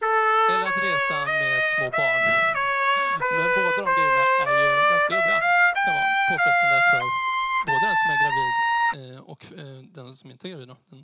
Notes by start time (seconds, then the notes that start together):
0.01 A4
0.64 C#5
1.25 D#5
1.92 E5
2.54 C#5
3.20 B4
3.85 C5
4.45 D5
5.10 E5
5.41 F5
5.75 G5
6.38 F5
7.00 C6
7.67 A5
8.29 A#5